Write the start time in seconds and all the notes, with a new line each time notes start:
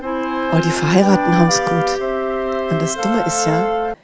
0.00 C4 E4 C5 G#5
0.53 F4
0.99 B3 D4 D5 G5
1.47 G4 F5
1.99 C4 C5 E5
2.95 A3 A4 F5